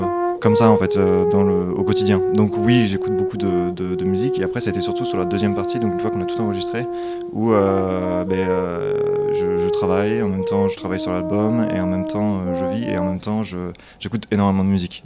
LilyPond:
\new Staff \with { instrumentName = "horn" } { \time 4/4 \tempo 4 = 145 f'4 ais'4 gis'2 | fis'2 f'4 fis'4 | f'4 fis'2 f'4~ | f'1~ |
f'2 fis'8 f'8 dis'4 | ais'4 gis'2.~ | gis'4 ais'4 dis'2~ | dis'2 c'4 d'4 | }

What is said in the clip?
comme ça en fait euh, dans le, au quotidien. Donc oui, j'écoute beaucoup de, de, de, musique et après ça a été surtout sur la deuxième partie, donc une fois qu'on a tout enregistré, où euh, ben, euh, je, je, travaille, en même temps je travaille sur l'album et en même temps je vis et en même temps j'écoute énormément de musique.